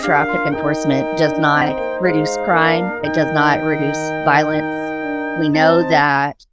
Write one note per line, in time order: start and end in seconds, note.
0.00 0.51 D4
0.00 0.25 G4
0.00 1.52 A#4
0.00 0.51 F5
0.27 0.52 F4
0.51 1.29 D#4
0.51 2.51 D#4
0.51 2.01 G5
1.29 1.53 D4
1.52 1.77 C4
1.52 2.52 C5
1.77 2.02 A#3
2.03 2.50 G#3
2.03 3.03 F5
2.50 3.00 A#3
2.50 2.99 D4
2.50 5.52 A#4
2.99 4.52 D#3
2.99 5.99 D#4
2.99 5.52 G5
4.52 5.02 D#4
5.02 5.52 D4
5.52 6.02 C4
5.52 6.02 C5
5.52 6.02 A5